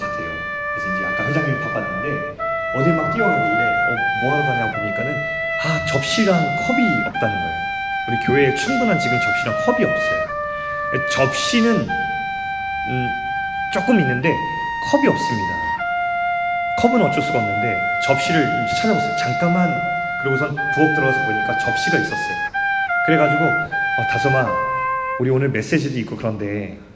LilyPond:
\new Staff \with { instrumentName = "trumpet" } { \time 4/4 \tempo 4 = 76 d''2. e''4 | f''4 g''4 e''2 | f''4 g''2 f''4 | dis''4 d''2 g''4~ |
g''2 ais''2 | f''1~ | f''2 g''2 | gis''8 g''8 f''4 g''4 c''4 | }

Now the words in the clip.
같아요. 그래서 이제 아까 회장님이 바빴는데 어디 막 뛰어가길래 어, 뭐 하러 가냐고 보니까는 아 접시랑 컵이 없다는 거예요. 우리 교회에 충분한 지금 접시랑 컵이 없어요. 접시는 음, 조금 있는데 컵이 없습니다. 컵은 어쩔 수가 없는데 접시를 찾아보세요. 잠깐만 그리고선 부엌 들어가서 보니까 접시가 있었어요. 그래가지고 어, 다솜아 우리 오늘 메시지도 있고 그런데